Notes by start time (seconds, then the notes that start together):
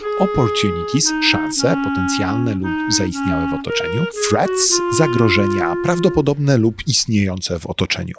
0.00 G#4
1.02 D#4
1.55 C#4
2.60 D#4
3.10 C#4
3.65 A#4
4.13 G#4
4.41 F#4
4.68 F4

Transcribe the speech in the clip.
opportunities, szanse potencjalne lub zaistniałe w otoczeniu, threats, zagrożenia prawdopodobne lub istniejące w otoczeniu.